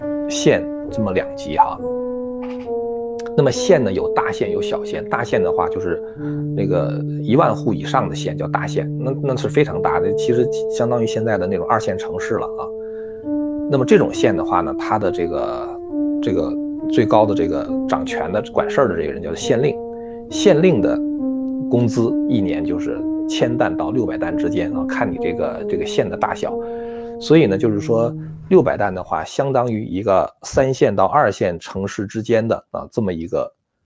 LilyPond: \new Staff \with { instrumentName = "tuba" } { \time 4/4 \tempo 4 = 68 d'4 cis'4 b4 ais4 | b8 a8 gis4 a4 d4~ | d2. a4~ | a2. d'4 |
e'4 f'4 d'4 dis'8 d'8 | c'8 ais8 gis4 ais4 dis'8 d'8 | c'4 d'4 dis'4. d'8 | c'8 ais8 gis4 ais4 dis4 | }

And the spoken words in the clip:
县这么两级哈。那么县呢有大县有小县，大县的话就是那个一万户以上的县叫大县，那那是非常大的，其实相当于现在的那种二线城市了啊。那么这种县的话呢，它的这个这个最高的这个掌权的管事儿的这个人叫做县令，县令的工资一年就是千担到六百担之间啊，看你这个这个县的大小。所以呢，就是说六百担的话，相当于一个三线到二线城市之间的啊这么一个